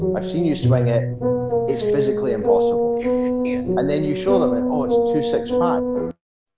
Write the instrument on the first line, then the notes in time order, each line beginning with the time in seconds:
tuba
0.00 F#3
0.62 B2
1.21 B3
1.49 A#3
1.79 G#3
2.43 A#3
3.03 B3
3.67 F#3
4.27 B3
4.87 A#3
5.49 B3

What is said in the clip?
I've seen you swing it. It's physically impossible. Yeah. And then you show them, like, oh, it's 265. And